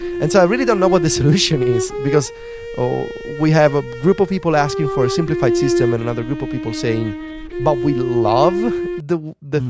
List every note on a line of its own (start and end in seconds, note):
0.00 1.48 F4
1.48 1.86 F#4
1.88 2.23 G#4
2.23 4.48 A#4
4.53 5.26 G4
5.26 5.97 F4
5.97 7.47 D#4
7.51 9.00 F4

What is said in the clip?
And so I really don't know what the solution is because oh, we have a group of people asking for a simplified system and another group of people saying, but we love the the mm.